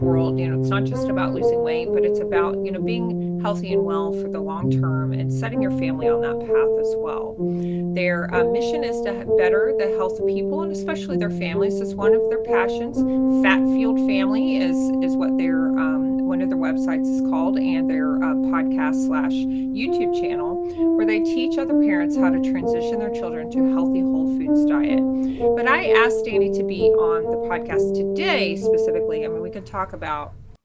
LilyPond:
\new Staff \with { instrumentName = "tuba" } { \time 4/4 \tempo 4 = 65 c4 c'8 ais8 gis8 g8 f4 | g4 c4 c'8 ais8 a4 | f4 ais4 a4 g4 | f8 g8 a8 ais8 c'2~ |
c'1~ | c'4. f'4 e'4 d'8 | c'8 ais4 c'4 d'8 c'8 ais8 | a8 g8 a8 ais8 g4 a4 | }